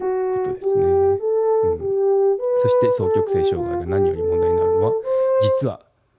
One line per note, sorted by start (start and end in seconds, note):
0.00 0.59 F#4
0.61 1.19 G4
1.19 1.78 A4
1.79 2.38 G4
2.38 2.98 B4
2.98 3.26 A4
3.26 3.55 G4
3.55 3.85 F4
3.85 4.14 G4
4.14 5.03 A4
5.03 5.63 C5